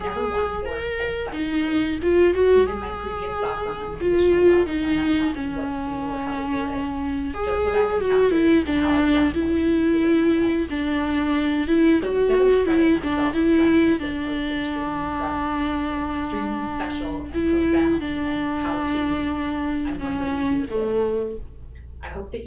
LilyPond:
\new Staff \with { instrumentName = "viola" } { \time 4/4 \tempo 4 = 90 gis'4 ais'4 dis'4 f'8 fis'8 | gis'2 f'4 dis'4 | cis'2. gis'4 | fis'8 e'8 d'4 e'2 |
d'4. e'8 fis'4 e'8 d'8 | e'4 d'2.~ | d'2 e'4 d'4~ | d'2 cis'4 a4 | }